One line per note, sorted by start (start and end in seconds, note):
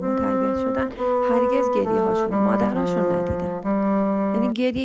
0.00 0.90 C4
0.96 1.83 B3
1.83 2.28 A3
2.29 2.72 G3
2.72 3.62 F3
3.63 4.52 G3